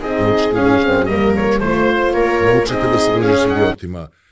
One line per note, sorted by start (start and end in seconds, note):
0.00 0.54 C4
0.00 0.54 D#4
0.00 1.07 G#4
0.00 0.54 D#5
0.54 1.06 C#4
0.54 0.81 C#4
0.54 1.05 F5
0.81 1.07 C4
1.05 1.60 G3
1.05 1.61 A#3
1.05 1.60 A#4
1.05 1.32 D#5
1.35 1.59 C#5
1.59 2.13 A3
1.59 2.68 F4
1.59 2.12 C5
1.59 2.13 C5
2.12 2.67 A#3
2.12 2.67 A#4
2.12 2.66 C#5
2.67 3.21 C4
2.67 3.20 D#4
2.67 3.74 G#4
2.67 3.21 D#5
3.20 3.47 C#4
3.20 3.75 C#4
3.20 3.48 F5
3.48 3.75 D#4
3.48 3.75 F#5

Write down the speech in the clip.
naučite da budeš neodgovoran prema računima, naučite da se družiš s idiotima,